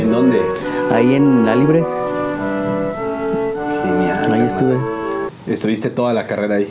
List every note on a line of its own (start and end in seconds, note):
0.00 0.59 F#3
0.00 0.59 F#4
0.00 0.59 A#4
0.00 0.61 C#5
0.59 1.17 B3
0.59 1.18 D4
0.59 2.35 F#4
0.59 1.17 B4
1.17 1.75 A#3
1.17 1.78 C#4
1.17 1.76 C#5
1.77 2.36 B3
1.77 2.06 B3
1.77 2.37 D5
2.06 2.94 D4
2.36 2.94 G3
2.36 2.97 B4
2.36 3.54 E5
2.94 3.53 A3
2.94 3.54 C#4
2.94 5.02 A4
3.54 4.70 D3
3.54 4.71 D4
3.54 4.70 F#5
4.70 5.29 A3
4.70 5.29 E4
4.70 5.29 C#5
5.02 5.29 G4